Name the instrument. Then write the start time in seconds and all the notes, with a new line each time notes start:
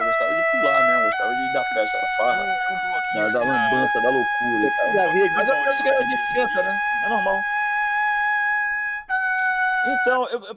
trumpet
0.00 E5
1.12 F#5
3.39 G#5
9.08 F#5